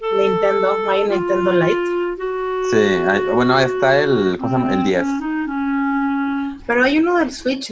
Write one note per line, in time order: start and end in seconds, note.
0.00 1.09 A4
1.09 2.16 F4
2.16 4.34 F#4
4.37 4.92 C4
4.92 5.19 C#4
5.20 5.46 D#4
5.46 6.56 C#4